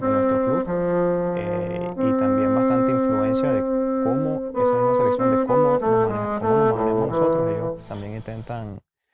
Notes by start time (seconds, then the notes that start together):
0.00 C4
0.66 F3
1.95 C4
4.53 B3
5.17 C4
5.46 B3
5.80 A3
6.08 G#3
6.41 A3
6.74 A2
7.09 E3